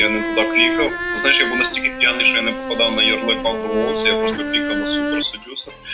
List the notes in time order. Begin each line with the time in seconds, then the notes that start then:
0.00 E4
0.87 F4
1.72 C4
3.47 A3
4.36 D4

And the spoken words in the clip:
я не туди клікав. Знаєш, я був настільки п'яний, що я не попадав на ярлик Outer Walls, я просто клікав на Super Seducer,